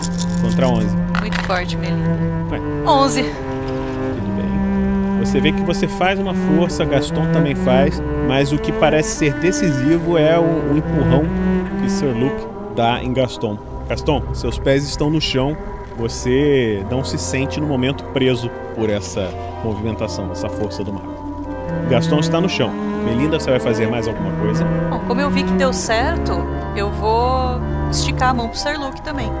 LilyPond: \new Staff \with { instrumentName = "cello" } { \time 4/4 \tempo 4 = 72 f2 e4 d4 | c4 g2~ g8 fis8 | d8 e8 fis8 d8 a4 d'4 | d4 e8 fis8 g8 a8 b4~ |
b1~ | b1~ | b2 e4 gis4 | a4 e4 fis4 cis4 | }